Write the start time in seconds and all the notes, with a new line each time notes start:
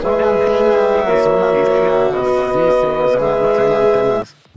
0.00 G#3 G#4 B4 E5
1.04 A#3 F#4 C#5
2.12 B3 B4 D#5
3.16 G#3 G#4 E5